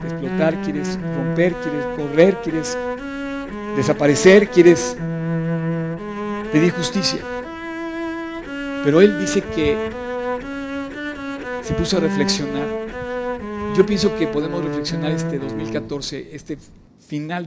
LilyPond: \new Staff \with { instrumentName = "cello" } { \time 4/4 \tempo 4 = 121 e8 fis8 g8 fis8 e4 b4 | ais4 b4 cis'4 gis4 | a4 b4 e2 | gis4 a8 b8 c'8 b8 e'4~ |
e'4 cis'4 d'4 a4 | b4 cis'4 d'8 cis'8 b8 a8 | g4 a4 b4 gis4 | a4 d4 e4 a,4 | }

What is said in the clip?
explotar, quieres romper, quieres correr, quieres desaparecer, quieres pedir justicia. Pero él dice que se puso a reflexionar yo pienso que podemos reflexionar este 2014, este final